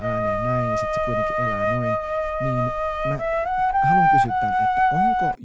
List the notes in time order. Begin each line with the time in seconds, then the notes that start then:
0.00 D#5
3.18 E5
3.45 F#5
3.72 G5
4.27 F#5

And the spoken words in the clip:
ääneen näin ja sitten se kuitenkin elää noin, niin mä haluan kysyä tämän, että onko